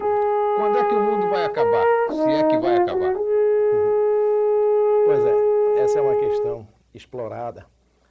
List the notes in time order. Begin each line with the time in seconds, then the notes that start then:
0.00 G#4
1.56 A#4
2.10 D#4
2.62 F4
2.91 F#4
3.15 G#4